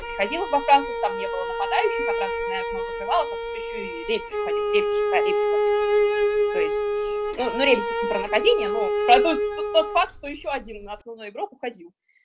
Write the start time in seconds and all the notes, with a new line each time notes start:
0.00 A#4
4.30 G#4
7.39 A#4
8.26 G#4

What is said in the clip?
приходил во Франкфурт, там не было нападающих, а трансферное окно закрывалось, а тут еще и Ребич уходил. Ребич, же, да, Ребич уходил. То есть, ну, ну это не про нападение, но про то- тот, тот факт, что еще один основной игрок уходил.